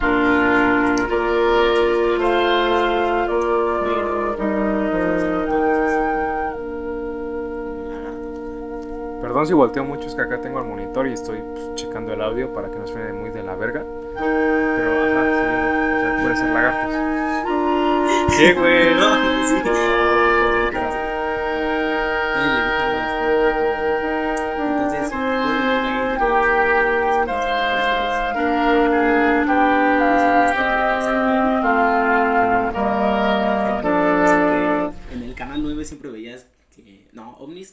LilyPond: <<
  \new Staff \with { instrumentName = "flute" } { \time 4/4 \tempo 4 = 55 ais'4 d''4 f''4 d''4 | dis''4 g''4 f''2~ | f''1~ | f''4 g''2~ g''8 gis''8 |
ais''4 gis''2 g''4~ | g''2. gis''4 | g''4 f''2 g''8 f''8 | dis''4 f''4 dis''4 d''4 | }
  \new Staff \with { instrumentName = "oboe" } { \time 4/4 f'4 ais'4 c''4 ais'4~ | ais'1~ | ais'1~ | ais'1~ |
ais'4 c''4 d''4 ais'4~ | ais'2. c''4 | g'4 c''4 ais'8 gis'8 g'4~ | g'4 f'4 ais'4 a'4 | }
  \new Staff \with { instrumentName = "clarinet" } { \time 4/4 d'4 f'2. | dis'2 d'2~ | d'1~ | d'4 dis'2. |
f'4 dis'4 f'4 dis'4~ | dis'1~ | dis'2 d'2 | c'2 ais4 d'4 | }
  \new Staff \with { instrumentName = "bassoon" } { \time 4/4 ais,4 ais4 a4 ais8 gis8 | g8 f8 dis4 ais2~ | ais1~ | ais4 dis2 dis'4 |
d'4 c'4 ais4 dis'4~ | dis'4 dis4 dis'8 d'8 c'4 | ais4 gis4 ais4 b4 | c'4 a4 g4 f4 | }
>>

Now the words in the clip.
dicen que son este poder- podrían ser extra- extraterrestres, pero pues, no sé, mutados así como como lagartos, o sea. Perdón si volteo mucho, es que acá tengo el monitor y estoy pues, checando el audio para que no suene muy de la verga. Pero, ajá, seguimos. O sea, pueden ser lagartos. ¿Qué, güey? No, no, sí. Oh, puto verguero. Entonces, oh, la verga. Nadie le dijo nada, está de acuerdo, banda. Entonces, puede venir de ahí del lapso, o sea, de que son extraterrestres, Ajá. como ¿cómo se llama este el de tercer milenio? Jaime Maussan. Ah, Jaime Maussan, o sea que en el canal 9 siempre veías que no, ovnis